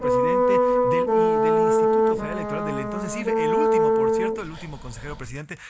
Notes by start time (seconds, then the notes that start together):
0.00 B3
1.06 A3
2.17 G#3
3.24 A3